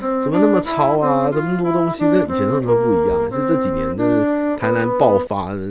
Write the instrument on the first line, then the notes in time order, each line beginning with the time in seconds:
bassoon
0.00 C4
0.31 D4
0.64 E4
1.01 C4
1.30 F4
1.63 E4
1.99 D4
2.28 C4
2.66 A#3
3.29 C4
3.97 D4
4.59 B3